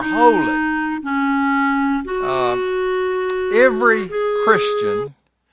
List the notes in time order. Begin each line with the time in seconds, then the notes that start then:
0.00 D#4
1.02 C#4
2.04 F#4
4.08 G#4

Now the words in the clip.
holy. Uh, every Christian